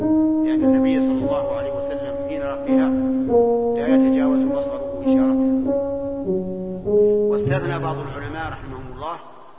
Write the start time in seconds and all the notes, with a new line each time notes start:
0.00 D#4
0.61 C4
1.20 C#4
2.67 C4
3.28 A#3
3.86 C4
4.45 C#4
5.03 C4
5.65 C#4
6.24 F#3
6.85 G#3
7.45 C#3